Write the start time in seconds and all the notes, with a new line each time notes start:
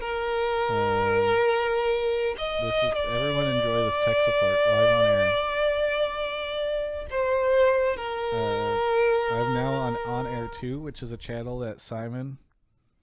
0.00 A#4
2.38 D#5
2.94 D5
7.10 C5
7.96 A#4